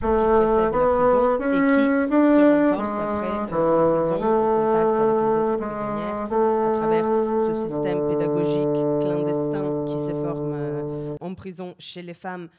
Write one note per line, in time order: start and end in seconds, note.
0.02 0.71 A3
0.71 1.38 B3
1.38 2.08 C#4
2.09 2.77 D4
2.77 3.47 G#3
3.51 4.19 E3
4.19 5.58 A3
5.59 6.29 G#3
6.29 7.68 A3
7.68 11.17 D3